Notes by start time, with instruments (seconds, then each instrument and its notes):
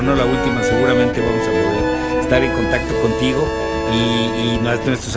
0.00 tuba F#3, cello C#4, violin A#4 F#5
0.56 tuba B3, cello D4, violin B4
1.14 tuba C#4, cello E4, violin A4 A5
1.71 cello B3, tuba D#4, violin B4
2.26 cello E4, tuba E4, violin G#5
2.85 tuba A3, violin C#5 A5